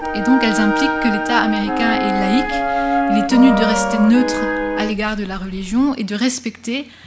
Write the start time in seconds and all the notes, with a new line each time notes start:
0.00 D#4 A#4 G5
1.64 C4 G#4 F#5
2.48 C#4 F5
3.29 G3 A#3 A#4 D#5
3.72 C#5
4.09 G#3 D#4 G#4 B4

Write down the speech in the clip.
Et donc, elles impliquent que l'État américain est laïque. Il est tenu de rester neutre à l'égard de la religion et de respecter